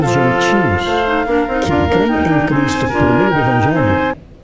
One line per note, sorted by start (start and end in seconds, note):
0.00 0.85 F3
0.00 1.04 F4
0.00 0.82 A4
0.00 2.07 F5
0.84 1.25 A3
0.84 1.25 C5
1.04 1.25 D#4
1.25 1.46 A#3
1.25 1.47 D4
1.25 2.50 A#4
1.47 1.68 C4
1.47 1.67 D#4
1.67 1.88 D4
1.67 1.87 F4
1.88 2.08 A#3
1.88 2.07 D4
2.07 2.89 D#4
2.07 2.29 D#4
2.07 2.48 G5
2.29 2.50 D4
2.49 2.91 C4
2.49 2.88 C5
2.49 3.30 G#5
2.88 3.32 D4
2.88 3.32 F4
2.88 3.71 A#4
3.30 3.73 D#4
3.30 4.14 D#4
3.30 3.71 G5
3.74 4.14 C4
3.74 4.14 C5
3.74 4.14 G#5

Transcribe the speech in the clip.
os gentios que creem em Cristo por meio do Evangelho